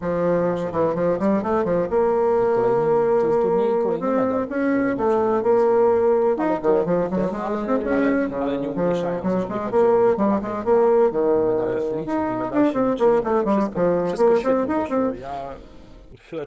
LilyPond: \new Staff \with { instrumentName = "bassoon" } { \time 4/4 \tempo 4 = 127 f4. e8 f8 g8 a8 f8 | ais1~ | ais8 c'4 cis'4 a4 ais8~ | ais4. dis'8 dis8 f8 fis8 gis8~ |
gis16 c'16 cis'4 cis4 f4 fis8 | gis8 ais4 g8 gis8 ais4 dis8~ | dis4. dis'4 d'8 c'8 ais8 | a8 g8 f4 ais8 c'8 dis'8 c'8 | }